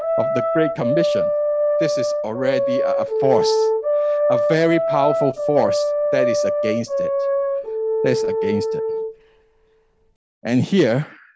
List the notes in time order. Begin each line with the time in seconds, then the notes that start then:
0.00 E5
0.79 D5
2.32 C#5
3.08 A4
3.83 D5
4.59 E5
5.36 D5
6.87 C#5
7.63 A4